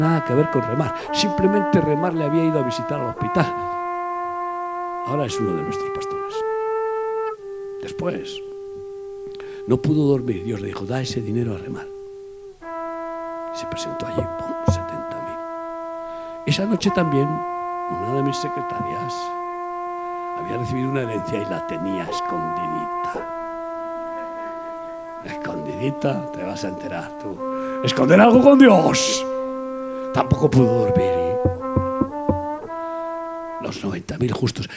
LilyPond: \new Staff \with { instrumentName = "trombone" } { \time 4/4 \tempo 4 = 57 e'4 d'4 e'4 f'4~ | f'4 g'4 a'4 g'4~ | g'1 | e'1 |
f'1 | e'4 f'4 e'2 | d'2 c'2~ | c'4 b4 c'8 d'8 e'4 | }